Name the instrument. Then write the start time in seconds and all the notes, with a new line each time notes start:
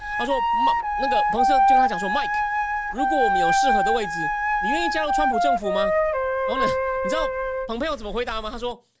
flute
0.00 G#5
0.28 A#5
0.82 G#5
1.36 G5
1.87 G#5
2.96 G5
3.98 G#5
5.07 G5
5.32 F5
5.62 D#5
6.13 C5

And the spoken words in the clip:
他说麦那个彭斯就跟他讲说，Mike，如果我们有适合的位置，你愿意加入川普政府吗？然后呢，你知道彭佩奥怎么回答吗？他说，